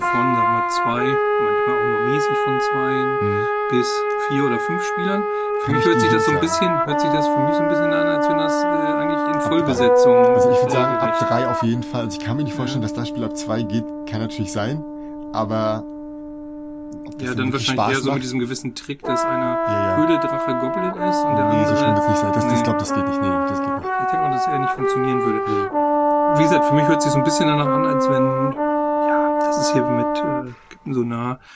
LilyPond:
\new Staff \with { instrumentName = "trombone" } { \time 4/4 \tempo 4 = 63 f'4 gis'2.~ | gis'2 a'8. e'8 d'8.~ | d'2~ d'16 b4 e'8.~ | e'16 d'2.~ d'8.~ |
d'1 | e'2 d'2 | cis'4 fis'4 g'4 d'4~ | d'4 c'4 d'2 | }